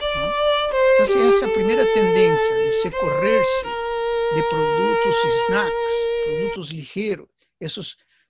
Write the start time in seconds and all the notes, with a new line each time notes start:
0.00 D5
0.71 C5
1.07 G4
1.43 A4
2.92 C5
3.63 A#4